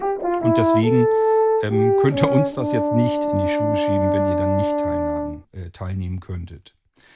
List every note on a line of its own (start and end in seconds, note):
0.00 0.20 G4
0.22 0.41 F4
0.41 0.82 E4
0.82 1.66 A4
1.69 2.09 G4
2.09 2.51 C#4
2.51 5.43 D4